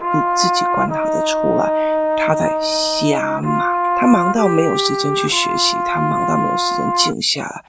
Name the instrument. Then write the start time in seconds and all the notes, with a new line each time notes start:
trombone
0.00 F4
0.89 D#4
3.43 F4
4.37 G4
5.31 F4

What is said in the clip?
你自己观察得出来，他在瞎忙。他忙到没有时间去学习，他忙到没有时间静下来。